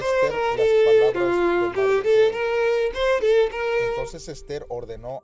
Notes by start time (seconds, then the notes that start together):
0.00 C5
0.29 A#4
0.57 A4
1.14 F4
1.74 G4
2.03 A4
2.32 A#4
2.94 C5
3.20 A4
3.51 A#4